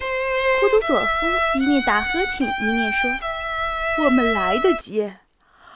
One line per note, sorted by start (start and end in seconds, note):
0.00 0.80 C5
0.81 1.60 E5
1.60 2.40 F#5
2.40 3.20 G5
3.21 4.81 E5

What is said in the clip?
库图佐夫一面打呵欠一面说：“我们来得及。”